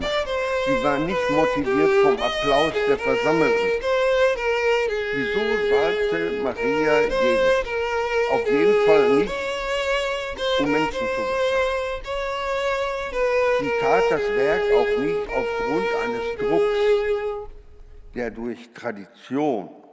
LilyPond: \new Staff \with { instrumentName = "violin" } { \time 4/4 \tempo 4 = 110 d''8 c''4. b'4 g'4 | dis''4 gis'8 ais'4. c''4 | ais'4 gis'2. | ais'4 c''4 ais'4. gis'8~ |
gis'4 cis''2 c''8 ais'8 | c''2 cis''2 | b'4 ais'4 gis'2 | ais'2 gis'2 | }